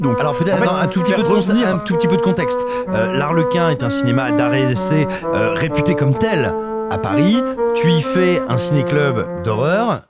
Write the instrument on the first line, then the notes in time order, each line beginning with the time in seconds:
bassoon
0.01 B3
0.50 F#3
0.95 B3
1.19 A#3
1.45 G#3
1.90 A#3
2.37 B3
2.86 F#3
3.28 B3
3.78 C#4
4.25 D4
4.74 F#3
5.20 E3
5.67 D3
6.13 A3
7.08 D4
7.31 C4
7.56 A#3
8.01 C4
8.48 F3